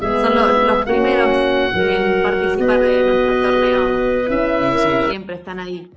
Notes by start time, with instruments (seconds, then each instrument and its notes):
0.00 tuba G#3, horn B3, clarinet G#4, oboe E5
0.85 tuba A#3, horn C#4, clarinet F#4, oboe F#5
1.72 tuba F#3, horn F#4, clarinet A#4
2.58 tuba B3, clarinet B4, oboe D#5
4.26 tuba C#4, horn E4, oboe E5
4.71 clarinet A#4